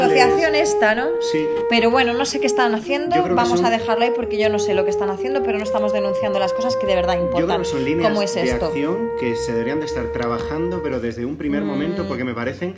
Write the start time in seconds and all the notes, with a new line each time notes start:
0.00 G4
0.43 G#4
0.93 A#4
2.31 G#4
2.84 F4
3.75 A#4
4.22 G#4
5.16 G4
5.62 C5
7.50 A#4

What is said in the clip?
asociación esta, ¿no? Sí. Pero bueno, no sé qué están haciendo. Yo Vamos son- a dejarlo ahí porque yo no sé lo que están haciendo, pero no estamos denunciando las cosas que de verdad Yo importan. creo que son líneas ¿Cómo es de esto? acción que se deberían de estar trabajando, pero desde un primer momento, porque me parecen